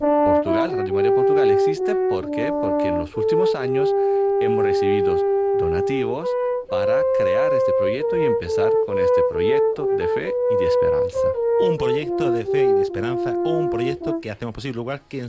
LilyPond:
\new Staff \with { instrumentName = "horn" } { \time 4/4 \tempo 4 = 135 d'4 e'8 fis'8 g'2 | fis'4 d'2 a'4 | g'1~ | g'2 b'4 c''4~ |
c''2 ais'4 a'4 | b'4 a'4 g'8 a'8 b'4~ | b'4 c''8 ais'4 a'8 f'4 | g'4 f'2~ f'8 e'8 | }